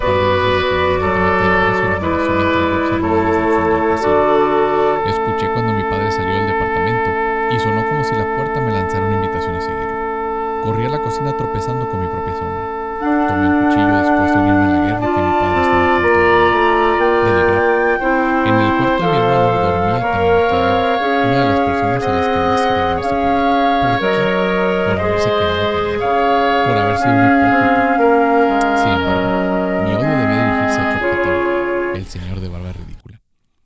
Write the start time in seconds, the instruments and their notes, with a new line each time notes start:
0.00 bassoon B3, clarinet F#4, oboe B4, flute D5
1.00 bassoon F#3, oboe A4
2.00 bassoon G#3, clarinet E4, oboe B4
3.01 bassoon A3, oboe A4, flute C#5
4.00 bassoon D3, clarinet F#4, flute D5
4.99 bassoon A3, clarinet C#4, flute E5
12.99 clarinet D4, bassoon D4, flute F#5
14.99 clarinet F4, oboe D5, flute A5
15.53 bassoon C4
16.01 bassoon A#3, flute A#5
16.51 bassoon A3
16.97 bassoon A#3, flute G5
17.99 bassoon C4, clarinet E4, oboe C5
19.00 bassoon F3, clarinet A4, flute F5
19.99 bassoon A#3, clarinet A#4, oboe C#5
20.48 bassoon C4
20.99 bassoon C#4, clarinet G#4
22.00 bassoon C4, oboe D#5, flute F#5
22.96 oboe C#5, flute F5
23.03 bassoon C#4
23.99 bassoon F#3, clarinet A#4, flute D#5
24.98 bassoon G#3, clarinet G#4, oboe C5
25.99 bassoon C#3, oboe C#5, flute F5
26.97 bassoon C#4, clarinet C#4, oboe G#4
27.50 bassoon C4
27.97 bassoon A#3, oboe A#4
28.48 bassoon G#3
29.00 bassoon F#3, flute D#5
30.00 bassoon G#3, clarinet C4, oboe G#4
30.97 bassoon C#3, clarinet F4, flute C#5